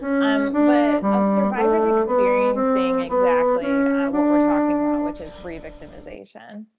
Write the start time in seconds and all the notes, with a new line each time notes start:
0.00 C#4
0.52 D4
1.01 G3
1.55 A3
2.06 B3
2.54 C4
3.08 B3
3.60 C#4
4.11 D4